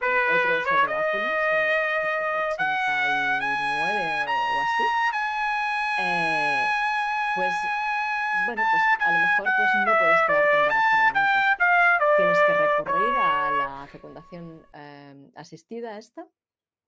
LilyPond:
\new Staff \with { instrumentName = "trumpet" } { \time 4/4 \tempo 4 = 140 b'4. cis''8 dis''2~ | dis''2 fis''2 | gis''2 ais''2 | gis''1~ |
gis''1 | a''4 gis''4 fis''4 e''4 | d''4 a''4 g''4 f''4 | d''2 cis''2 | }